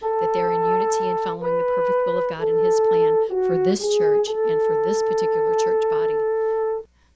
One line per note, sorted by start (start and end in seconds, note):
0.01 1.40 A4
1.40 2.35 B4
2.39 3.29 A4
3.29 3.77 F#4
3.79 4.25 G#4
4.25 6.85 A4